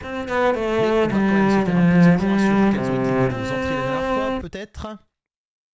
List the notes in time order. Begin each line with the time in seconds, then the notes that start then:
0.03 C4
0.28 B3
0.54 A3
1.11 G3
1.65 F3
2.19 G3
2.76 C3
3.30 C4